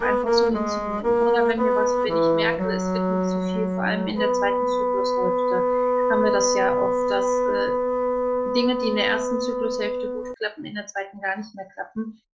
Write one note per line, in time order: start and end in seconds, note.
0.00 0.25 B3
0.25 0.51 A#3
0.53 1.03 G#3
1.03 1.54 A#3
1.57 2.07 B3
2.07 2.57 E3
2.57 4.12 F#3
4.14 10.34 B3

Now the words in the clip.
einfach so hinzunehmen. Oder wenn mir was, wenn ich merke, es wird mir zu viel, vor allem in der zweiten Zyklushälfte, haben wir das ja oft, dass äh, Dinge, die in der ersten Zyklushälfte gut klappen, in der zweiten gar nicht mehr klappen.